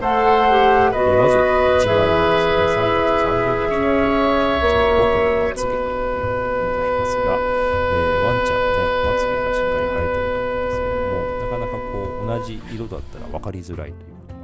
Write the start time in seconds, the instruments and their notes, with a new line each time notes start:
0.00 bassoon A3, clarinet A4, oboe C5, flute F#5
0.50 clarinet G4
0.91 bassoon B3, clarinet F#4, oboe B4, flute D#5
1.85 bassoon E3, clarinet G#4, flute E5
2.78 bassoon E4
3.69 bassoon C#4, oboe C#5
4.60 bassoon A#3, clarinet F#4
5.52 bassoon B3, oboe B4, flute D#5